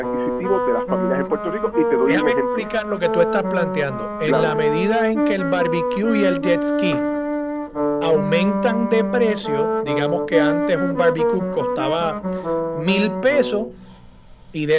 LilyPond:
\new Staff \with { instrumentName = "bassoon" } { \time 4/4 \tempo 4 = 140 b,4 b4 fis4 gis4 | ais4 b4 gis4 a4 | fis4 gis4 a2 | d'8 cis'8 b4 cis'4 d'4~ |
d'2 d4 g4~ | g2 a4 d4 | d'4 cis'8 b8 ais8 fis8 b8 dis'8 | gis8 fis8 e4 fis4 b,4 | }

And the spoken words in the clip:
adquisitivo de las familias en Puerto Rico y te doy un ejemplo. explicar lo que tú estás planteando. En la medida en que el barbecue y el jet ski aumentan de precio, digamos que antes un barbecue costaba mil pesos y de